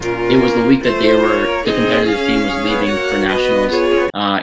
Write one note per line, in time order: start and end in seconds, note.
0.00 0.38 A#2
0.00 0.81 C#4
0.00 0.81 F4
0.00 0.83 A#4
0.38 0.79 A#3
0.81 1.24 A3
0.81 1.63 F4
0.81 1.45 C5
0.81 1.24 C5
1.25 1.65 A#3
1.25 1.65 C#5
1.45 1.64 A#4
1.63 2.06 C4
1.63 2.02 D#4
1.63 2.46 G#4
1.63 2.06 D#5
2.02 2.43 C#4
2.02 2.67 C#4
2.02 2.85 F5
2.46 2.87 G#4
2.46 3.28 C#5
2.67 2.88 B3
2.85 3.30 A#3
2.85 3.68 F#4
2.85 3.26 F#5
3.28 3.92 B3
3.28 3.69 B4
3.28 3.70 D#5
3.68 4.09 F4
3.68 4.10 G#4
3.68 4.10 C#5
3.92 3.98 C#4
3.98 4.08 B3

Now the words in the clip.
it was the week that they were the competitive team was leaving for nationals uh,